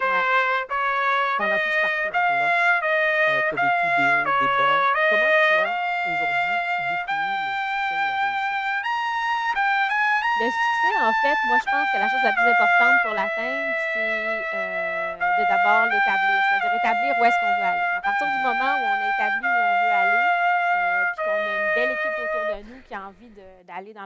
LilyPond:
\new Staff \with { instrumentName = "trumpet" } { \time 4/4 \tempo 4 = 85 c''4 cis''4 dis''4 f''4 | dis''4 f''4 cis''4 dis''4 | f''2 g''2~ | g''8 ais''4 g''8 gis''8 ais''4 a''8~ |
a''8 g''4 f''4 e''4.~ | e''4. f''4 g''4 f''8~ | f''4. g''2 f''8~ | f''2 dis''2 | }